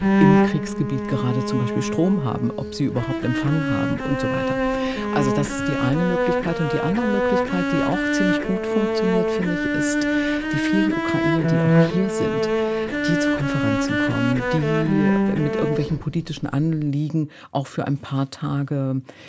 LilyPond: \new Staff \with { instrumentName = "cello" } { \time 4/4 \tempo 4 = 121 g4 gis2.~ | gis2 e'8 dis'8 cis'4 | c'2 gis4 cis'4 | b4 ais4 b4 cis'4 |
d'4 a2 d'4~ | d'4 dis'4 e'4 e4 | a2 d'4 cis'4 | d'8 cis'8 b8 a8 g4 a4 | }